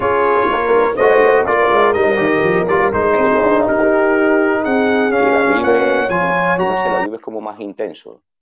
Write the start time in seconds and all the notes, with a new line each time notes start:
0.00 C#4 F4 G#4 C#5
0.48 A#3 A#4
0.96 A3 F#4 C5 D#5
1.46 A#3 F4 A#4 D5
1.71 G#3
1.93 G3 D#4 D#5
2.16 D#3 G4
2.43 F3
2.67 G3 F4 D5
2.92 G#3 D#4 C5
3.16 C4 G#4
3.42 D4
3.66 D#4 G4 A#4
4.61 C4 G#4 F#5
5.09 C#4 F5
5.62 A#3 C#5 F#5
6.09 F3 F4 G#5
6.57 F#3 F#4 A#5